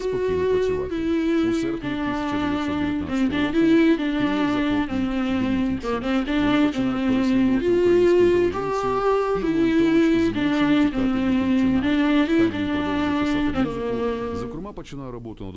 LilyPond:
\new Staff \with { instrumentName = "viola" } { \time 4/4 \tempo 4 = 132 fis'2 e'2 | d'2~ d'8. c'8 d'8 e'16~ | e'8. d'2 c'4~ c'16~ | c'8. ais8 c'8 d'4 c'4~ c'16~ |
c'8. f'2 g'4~ g'16~ | g'8. e'2 d'4~ d'16 | c'2 d'4 e'8 d'8~ | d'4.~ d'16 c'16 ais2 | }